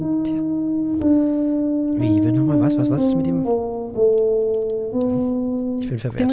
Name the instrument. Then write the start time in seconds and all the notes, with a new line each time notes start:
tuba
0.00 D#4
1.00 D4
1.99 D#4
2.46 D4
2.96 C4
3.44 A#3
3.95 A3
4.92 B3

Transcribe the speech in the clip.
Tja. wie, wenn nochmal was? Was, was ist mit dem? Hm? Ich bin Den verwehrt.